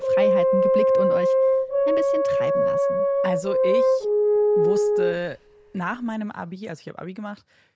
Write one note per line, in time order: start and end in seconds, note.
0.00 1.70 C5
1.70 3.43 C#5
3.43 4.00 C5
4.00 5.16 G#4